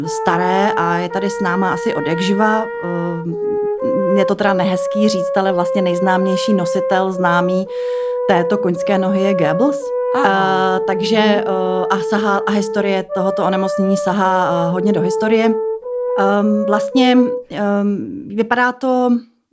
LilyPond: \new Staff \with { instrumentName = "horn" } { \time 4/4 \tempo 4 = 110 a'2 ais'2~ | ais'2 gis'4 c''4 | cis''2 c''2~ | c''4 cis''4 b'2 |
cis''2 b'4 a'4~ | a'1 | d''2 cis''4 a'4~ | a'4 b'4 cis''4 b'4 | }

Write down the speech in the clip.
staré a je tady s náma asi od jak živa. Je to teda nehezký říct, ale vlastně nejznámější nositel známý této koňské nohy je Goebbels. Uh, takže uh, a, saha, a historie tohoto onemocnění sahá uh, hodně do historie. Um, vlastně um, vypadá to,